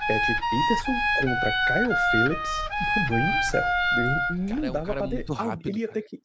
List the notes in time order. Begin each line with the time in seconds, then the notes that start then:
0.00 G#5
0.41 A#5
0.84 G#5
1.26 F#5
1.89 F5
2.29 D#5
2.70 G#5
3.11 G5
3.52 F5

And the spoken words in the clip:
Patrick Peterson contra Kyle Phillips, mamãe do céu. Eu não Cara, é um dava cara pra muito Ah, rápido, Ele ia, ter que,